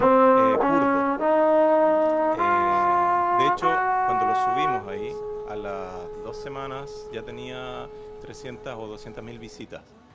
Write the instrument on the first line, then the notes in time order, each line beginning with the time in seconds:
trombone
0.00 C4
0.61 C#4
1.19 D#4
2.37 F4
3.62 F#4
4.82 G#4